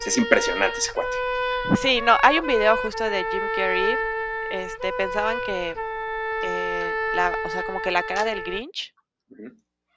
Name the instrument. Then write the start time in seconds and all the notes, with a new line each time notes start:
oboe
0.00 A#4
0.95 B4
1.95 C#5
2.42 B4
2.92 A4
4.79 B4
5.75 A4